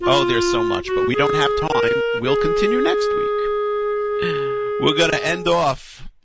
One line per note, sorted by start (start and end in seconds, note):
0.01 0.84 F4
0.85 1.11 F#4
1.11 1.66 G#4
1.68 2.23 A#4
2.23 5.54 G#4